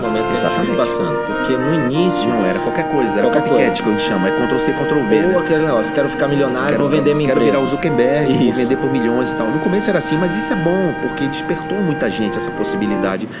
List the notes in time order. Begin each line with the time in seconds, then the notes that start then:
0.00 A3 F4 C5 F5
0.67 A#3 D5
0.98 A#4
1.26 C4 D#4 D#5
1.58 A4
1.92 D4 F4 A#4 F5
2.54 D#4 G5
2.83 D#4
3.15 A#3 F5
3.45 D4
3.78 D#3 D#4 G5
6.28 F3
6.58 G3 D#5
7.21 G#3 C5 F5
7.83 A#3 D4 A#4
8.45 D#3 D#4 G5
12.22 F4
12.51 D#4 G4
12.81 D4 F4